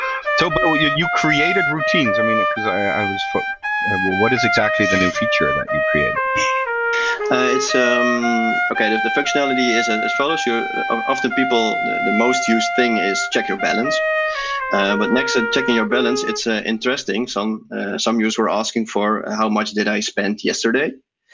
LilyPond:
\new Staff \with { instrumentName = "trumpet" } { \time 4/4 \tempo 4 = 117 c''8 d''8 dis''4 f''4. dis''8 | d''4 g''2 gis''4 | g''8 f''8 dis''4 d''4 dis''4 | c''4 ais'4 gis'4 dis''4 |
f''4 g''4 f''2 | g''2 f''2~ | f''2 g''8 f''8 dis''4 | cis''8 c''8 ais'2 gis'4 | }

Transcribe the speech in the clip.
So, but you, you created routines. I mean, because I, I was, fo- uh, well, what is exactly the new feature that you created? Uh, it's um, okay. The, the functionality is as as follows. You often people the, the most used thing is check your balance. Uh, but next to checking your balance, it's uh, interesting. Some uh, some users were asking for uh, how much did I spend yesterday.